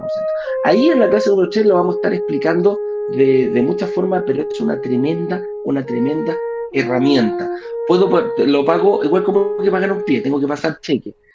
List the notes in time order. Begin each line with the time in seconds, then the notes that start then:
0.00 D#5
0.45 C5
1.37 G#4
5.84 A#4
6.71 F4
7.61 A#4
8.52 G#4